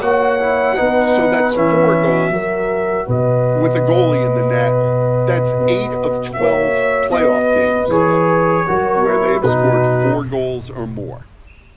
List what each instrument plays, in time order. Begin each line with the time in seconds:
0.00 tuba A#3, trombone F#4, horn C#5, trumpet F#5
0.39 trombone E4
0.76 tuba B3, trombone D#4, horn B4
1.54 tuba E3, trombone C#4, trumpet E5
2.29 tuba F#3, trombone F#4, horn A#4
3.06 tuba B2, horn B4, trumpet D#5
5.58 tuba B3
6.32 tuba A#3, horn C#5, trumpet E5
7.09 tuba B3, horn B4, trumpet D#5
7.87 tuba E3, trombone G#4, trumpet C#5
8.66 tuba F#3, trombone F#4, horn A#4
9.05 trombone E4
9.41 tuba B2, trombone D#4, horn F#4, trumpet B4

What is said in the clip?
Uh, th- so that's four goals with a goalie in the net. Yeah. That's eight of twelve playoff games yeah. where they have scored four goals or more.